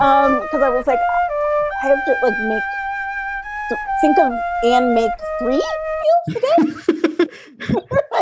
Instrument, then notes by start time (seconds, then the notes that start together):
flute
0.00 D5
0.40 D#5
0.88 F5
1.28 D5
1.70 G5
3.43 G#5
3.86 G5
4.29 F5
5.18 D#5